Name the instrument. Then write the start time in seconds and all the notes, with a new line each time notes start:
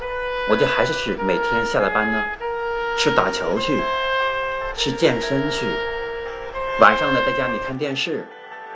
oboe
0.00 B4
1.17 A#4
1.77 G#4
2.40 A#4
3.55 C5
4.77 A#4
6.53 C5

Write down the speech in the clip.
我就还是去每天下了班呢，去打球去，去健身去，晚上呢在家里看电视，